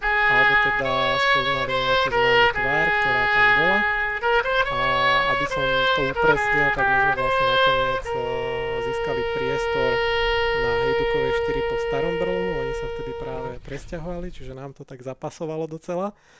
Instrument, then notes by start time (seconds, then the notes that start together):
oboe
0.01 G#4
0.83 C#5
1.68 C5
2.10 A#4
2.54 G#4
4.21 A#4
4.44 C5
4.64 C#5
5.49 C5
6.15 A#4
6.35 G#4
6.77 G4
7.16 C5
8.04 A#4